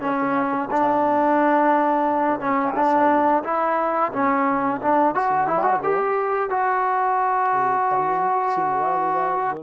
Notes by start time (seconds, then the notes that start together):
0.00 C#4
0.70 D4
2.40 C#4
2.75 D4
3.43 E4
4.12 C#4
4.81 D4
5.14 F#4
5.47 E4
5.62 F#4
5.83 G4
6.50 F#4